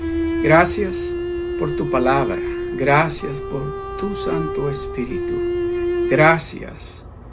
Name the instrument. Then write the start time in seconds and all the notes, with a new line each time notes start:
viola
0.00 E4
0.63 F4
3.19 G4
5.10 F4